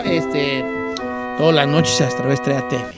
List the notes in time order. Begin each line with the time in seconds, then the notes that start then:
0.00 C4 E4 G4 E5
0.50 A4
0.97 B3 F#4 B4 D#5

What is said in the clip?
Este, todas las noches a través de 3 TV.